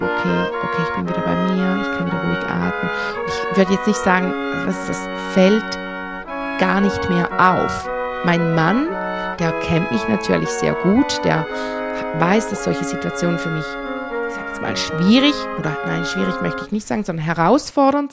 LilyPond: <<
  \new Staff \with { instrumentName = "oboe" } { \time 4/4 \tempo 4 = 115 ais'8 c''8 cis''4 dis''4 f''4 | fis''4 f''4 cis''4 dis''4 | f''4 fis''2. | gis''4 fis''4 e''4 dis''4 |
e''4 fis''4 gis''2 | fis''1 | f''1 | dis''2 f''2 | }
  \new Staff \with { instrumentName = "trumpet" } { \time 4/4 f'4 ais'4 gis'2 | ais'4 b'4 cis''4 b'8 ais'8 | gis'4 ais'2. | cis''2 ais'4 b'4~ |
b'4 a'4 gis'4 cis''4~ | cis''4 b'8 a'8 gis'2~ | gis'2. ais'4~ | ais'4 gis'2. | }
  \new Staff \with { instrumentName = "trombone" } { \time 4/4 d'8 dis'8 f'4 dis'4 cis'4~ | cis'4 gis'4~ gis'16 fis'4.~ fis'16 | cis'1 | e'4 cis'4 fis'2 |
b8 cis'8 dis'4 e'2 | fis'8 e'8 d'4 dis'2 | cis'1~ | cis'4 c'4 cis'4 c'4 | }
  \new Staff \with { instrumentName = "bassoon" } { \time 4/4 ais2 c'4 cis'4 | fis4 gis4 ais4 b4 | cis'4 fis2. | cis'4 ais4 fis4 b4 |
gis4 fis4 e4 a4 | ais4 b4 c'2 | cis'4 cis4 cis'8 c'8 ais8 gis8 | fis8 dis8 gis4 cis2 | }
>>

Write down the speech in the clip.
okay, okay, ich bin wieder bei mir, ich kann wieder ruhig atmen. Und ich würde jetzt nicht sagen, also was ist das fällt gar nicht mehr auf. Mein Mann, der kennt mich natürlich sehr gut, der weiß, dass solche Situationen für mich, ich sage jetzt mal schwierig oder nein, schwierig möchte ich nicht sagen, sondern herausfordernd